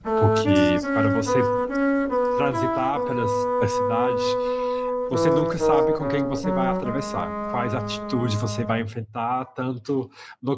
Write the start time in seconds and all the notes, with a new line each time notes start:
0.04 A3
0.43 D4
0.81 C#4
1.25 B3
1.68 C#4
2.08 B3
2.51 E4
2.93 B3
5.10 E3
5.58 D#3
5.98 C#3
6.43 F#3
6.83 G#3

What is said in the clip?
Porque para você transitar pelas cidades, você nunca sabe com quem você vai atravessar, quais atitudes você vai enfrentar, tanto no